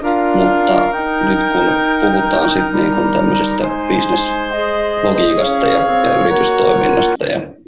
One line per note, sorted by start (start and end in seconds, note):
0.00 0.90 D4
0.00 0.92 F4
0.00 3.60 A#4
0.00 0.92 F5
0.92 2.71 D#4
0.92 4.50 D#4
0.92 2.71 G5
2.71 3.60 G3
2.71 3.61 A#5
3.60 5.39 G#3
3.60 5.36 C5
3.60 4.51 G#5
4.51 6.30 G#4
4.51 5.40 D#5
5.36 5.85 C#4
5.36 7.15 C#5
5.36 6.29 F5
5.86 6.28 C4
6.28 7.15 A#3
6.28 6.73 F#4
6.28 7.15 F#5
6.73 7.15 F4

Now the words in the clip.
Mutta nyt kun puhutaan sit niin kuin tämmöisestä bisneslogiikasta ja, ja yritystoiminnasta ja,